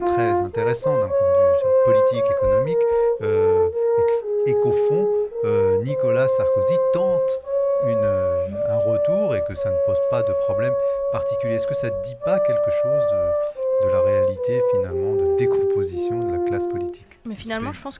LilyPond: \new Staff \with { instrumentName = "horn" } { \time 4/4 \tempo 4 = 113 f'4 ais'8 c''8 cis''4 c''4 | cis''8 c''8 ais'4 a'4 ais'4 | gis'2 ais'4 c''4~ | c''2 cis''2 |
d''2 cis''2~ | cis''2. d''4~ | d''4. c''4. b'4 | g'2 f'2 | }